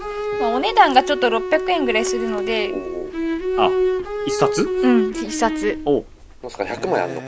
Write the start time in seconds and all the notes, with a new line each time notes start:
0.00 G#4
0.64 F#4
3.13 E4
3.40 F#4
4.05 G#4
4.64 F#4
5.14 E4
5.26 D#4